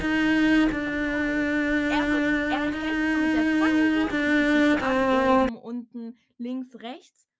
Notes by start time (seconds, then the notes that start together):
0.00 D#4
0.71 D4
2.72 D#4
4.10 D4
4.80 C4